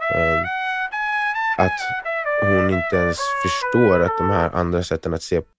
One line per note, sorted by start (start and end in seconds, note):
0.00 0.44 E5
0.44 0.89 F#5
0.91 1.34 G#5
1.34 1.57 A5
1.58 1.79 G#5
1.79 2.02 F#5
2.04 2.25 E5
2.25 2.70 D5
2.71 2.92 E5
2.92 3.15 D5
3.17 3.61 C#5
3.61 4.05 B4
4.05 4.50 A4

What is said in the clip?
ehm, att hon inte ens förstår att de här andra sätten att se